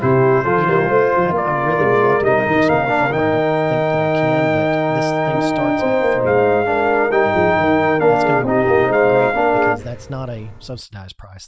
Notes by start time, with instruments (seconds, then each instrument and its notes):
0.00 tuba C3, trombone E4, horn G4, trumpet C5
0.43 tuba F3, trombone F4, horn A4
0.67 tuba G3, horn A#4
0.88 tuba A3, horn C5
1.16 tuba F3
1.31 tuba A#3, horn A#4, trumpet D5
1.79 tuba G#3
2.20 tuba G3, trombone D#4, trumpet D#5
2.46 tuba D#3
2.68 tuba A#3, trumpet F5
2.87 trombone D4
3.10 tuba D#3, trombone D#4, trumpet G5
5.34 tuba D#4
5.56 tuba D4
5.77 tuba C4, horn C5
6.01 tuba A#3
6.24 tuba G#3, trumpet F5
6.65 trombone D4, horn A#4
7.10 tuba G3, trombone D#4, trumpet G5
7.33 tuba F3, horn G#4
7.55 tuba D#3, horn A#4
7.99 tuba A#3, trombone D4, trumpet F5
8.23 horn G#4
8.42 tuba C4, trombone D#4, horn G4, trumpet D#5
8.67 tuba A#3
8.88 tuba G#3, horn C5, trumpet F5
9.34 tuba A#3, trombone D4, horn A#4
9.53 horn G#4